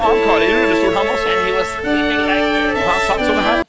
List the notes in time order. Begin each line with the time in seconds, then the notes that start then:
0.00 A3 E4 C#5 A5
0.90 A4 E5
1.83 D4 D5 F#5
2.28 G5
2.74 C#4 E5 A5
3.17 B3 D4 D5 G5
3.43 E4